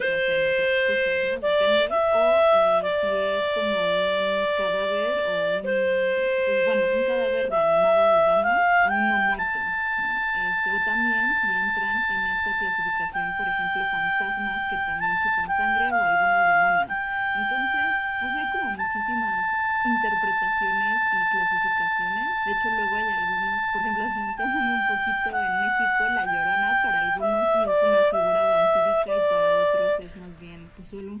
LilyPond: \new Staff \with { instrumentName = "clarinet" } { \time 4/4 \tempo 4 = 64 c''4. d''8 e''4 d''4~ | d''2 c''2 | e''4 f''8 g''8 a''2~ | a''2 g''2 |
a''8 g''8 f''4 g''2 | a''1~ | a''2 g''4 fis''4 | g''4 e''8 d''8 e''4 d''4 | }